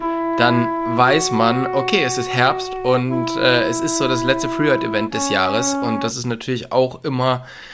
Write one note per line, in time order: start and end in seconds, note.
0.00 1.00 E4
1.00 3.03 F#4
3.05 5.08 E4
5.08 6.10 C#4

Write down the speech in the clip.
dann weiß man, okay, es ist Herbst und äh, es ist so das letzte Freeride-Event des Jahres und das ist natürlich auch immer